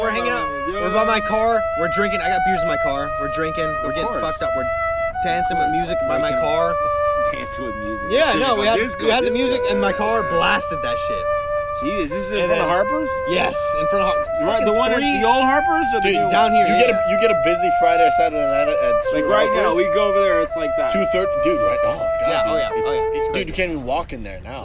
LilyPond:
\new Staff \with { instrumentName = "flute" } { \time 4/4 \tempo 4 = 82 cis''4 dis''4 e''4 fis''8 e''8 | dis''2 e''4 fis''4 | e''4 d''4 cis''2~ | cis''8 b'4 cis''4 d''4.~ |
d''8 c''2 d''4 e''8~ | e''8 g''4. f''4 e''4 | f''4 e''8 d''8 c''4 d''4 | e''4 d''4 e''4 a'4 | }